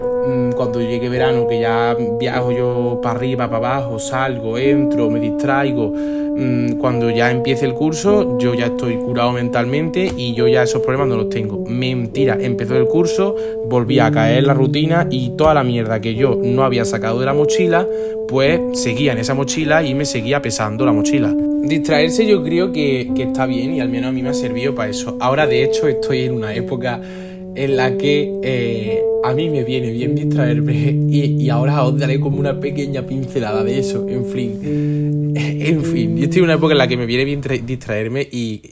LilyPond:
\new Staff \with { instrumentName = "tuba" } { \time 4/4 \tempo 4 = 52 b4 ais4 b4 cis'4 | d'2 ais4 b4~ | b4 a8 g8 fis8 g8 a4 | d4 fis4 g4 a4 |
b4 cis'4 d'4 b4 | c'4 b4 a4 fis4 | g4 a4 d2 | fis4 g4 d4 e4 | }